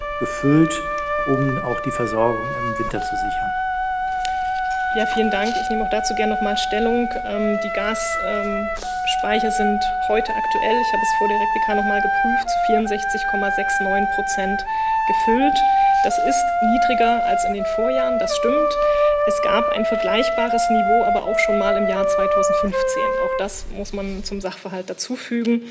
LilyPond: \new Staff \with { instrumentName = "flute" } { \time 4/4 \tempo 4 = 82 d''2. cis''4 | fis''1~ | fis''2 e''2 | fis''2 a''2 |
g''4 f''8 g''2~ g''8 | a''4 g''4 f''2 | e''4 d''2 e''4 | f''4 e''4 d''4 c''4 | }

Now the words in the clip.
gefüllt, um auch die Versorgung im Winter zu sichern? Ja, vielen Dank. Ich nehme auch dazu gerne noch mal Stellung. Ähm, die Gasspeicher sind heute aktuell, ich habe es vor der Replika noch mal geprüft, zu 64,69 Prozent gefüllt. Das ist niedriger als in den Vorjahren, das stimmt. Es gab ein vergleichbares Niveau, aber auch schon mal im Jahr 2015. Auch das muss man zum Sachverhalt dazufügen.